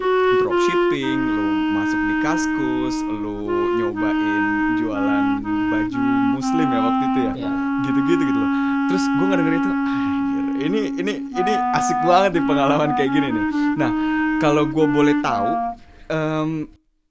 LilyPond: \new Staff \with { instrumentName = "clarinet" } { \time 4/4 \tempo 4 = 122 fis'4 f'4 dis'2~ | dis'2. f'4 | dis'2 cis'4 dis'4 | cis'4 c'2 cis'4~ |
cis'1~ | cis'2. b4~ | b4 cis'4 b8 cis'8 dis'8 d'8 | dis'2 d'4 ais4 | }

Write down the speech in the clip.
dropshipping, lu masuk di Kaskus, lu nyobain jualan baju muslim ya waktu itu ya. Iya. Gitu-gitu gitu loh. Terus gue ngedenger itu, anjir, ini ini ini asik banget nih pengalaman kayak gini nih. Nah, kalau gue boleh tahu, em,